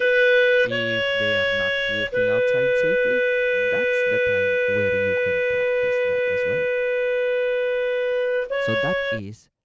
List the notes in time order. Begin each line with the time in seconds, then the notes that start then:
0.00 B4
0.70 C#5
2.11 B4
8.49 C#5